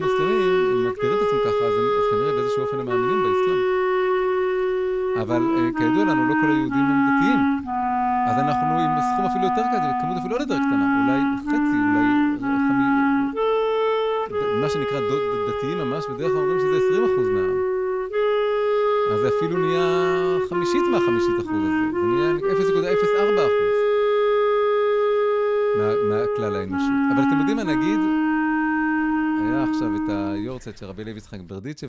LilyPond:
\new Staff \with { instrumentName = "clarinet" } { \time 4/4 \tempo 4 = 63 fis'4 gis'2 fis'4~ | fis'4. e'8 dis'4 cis'4 | b2. cis'4 | d'4 cis'4 a'4 gis'4~ |
gis'4 fis'2 gis'4~ | gis'8 fis'4 f'4 dis'8 f'8 g'8 | gis'1 | cis'4 dis'2. | }